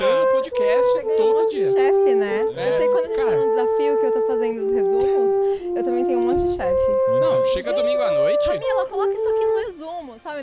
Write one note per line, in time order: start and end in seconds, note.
0.00 0.48 C5
0.51 1.02 B4
1.02 1.52 A4
1.52 2.27 G4
2.27 2.53 A4
2.55 3.06 B4
3.06 4.57 A4
4.57 5.59 G4
5.59 6.59 F4
6.59 7.61 C5
7.64 8.62 D5
8.62 8.87 C5
8.91 9.14 G4
9.14 9.65 A4